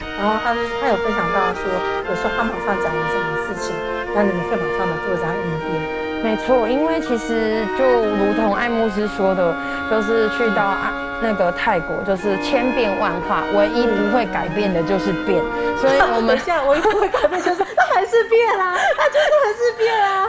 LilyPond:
<<
  \new Staff \with { instrumentName = "oboe" } { \time 4/4 \tempo 4 = 118 fis''4 f''2 dis''4 | f''4 d''2 c''4 | d''2. g''4~ | g''4.~ g''16 fis''4 ais''4 gis''16~ |
gis''8. fis''4 f''2~ f''16~ | f''1 | gis''2 fis''4 f''4 | fis''8 gis''8 f''2 dis''4 | }
  \new Staff \with { instrumentName = "oboe" } { \time 4/4 dis''2 d''4 ais'4 | c''4 ais'2 c''4 | ais'1~ | ais'2~ ais'8. dis''4~ dis''16~ |
dis''8. c''4 cis''2~ cis''16~ | cis''1 | ais'1~ | ais'4 b'4 ais'2 | }
  \new Staff \with { instrumentName = "cello" } { \time 4/4 ais'2~ ais'8 gis'8 g'4 | f'1~ | f'2. dis'4~ | dis'2~ dis'8. fis'4 dis'16~ |
dis'8. gis'2.~ gis'16~ | gis'1 | f'2 dis'4 d'4 | dis'2~ dis'8 d'8 fis'4 | }
  \new Staff \with { instrumentName = "bassoon" } { \time 4/4 dis'4 ais2 dis4 | a4 ais2 a4 | ais2. dis4~ | dis2~ dis8. dis'4 c'16~ |
c'8. gis4 cis'2~ cis'16~ | cis'1 | d'2 dis'4 ais8 gis8 | fis4 gis4 ais4 dis4 | }
>>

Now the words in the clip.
然后他就是他有分享到说，有时候他马上讲了什么事情，那你们可以马上的做这样应变。没错，因为其实就如同艾牧师说的，就是去到爱。那个泰国就是千变万化，唯一不会改变的就是变，嗯、所以我们 现在唯一不会改变就是它还是变啊， 它就是还是变啊。